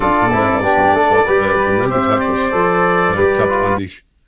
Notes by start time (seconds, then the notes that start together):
0.00 D4 F4 A4 D5
0.32 C4 E4
0.61 B3 D4 G4
0.92 A3 A4
1.24 G3 G4 B4
1.89 C4 C5 E5
2.19 D5
2.51 F3 A4
3.15 G3 G4 B4
3.48 F4